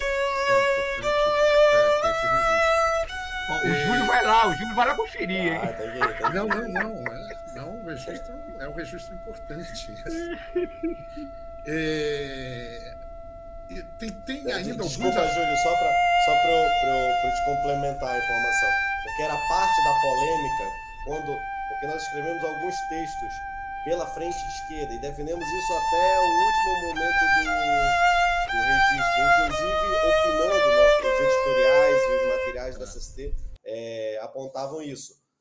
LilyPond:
\new Staff \with { instrumentName = "violin" } { \time 4/4 \tempo 4 = 59 cis''4 d''4 e''4 fis''4~ | fis''4 e''2.~ | e''1~ | e''2~ e''8. f''4~ f''16~ |
f''4.~ f''16 g''4 a''4~ a''16~ | a''8. g''2.~ g''16~ | g''4 a''4. g''8 f''4 | g''8 f''8 dis''4 d''8 c''4. | }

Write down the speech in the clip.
Isso é importante ficar, tá, ter esse registro. O, o Júlio vai lá, o Júlio vai lá conferir. Ah, tá aqui, tá aqui. Não, não, não. É, não, o registro é um registro importante. É, tem, tem ainda Desculpa, alguns... Júlio, só para só eu, eu, eu te complementar a informação. Porque era parte da polêmica quando. Porque nós escrevemos alguns textos pela frente esquerda e defendemos isso até o último momento do, do registro, inclusive opinando no, os editoriais e os materiais é. da CST é, apontavam isso.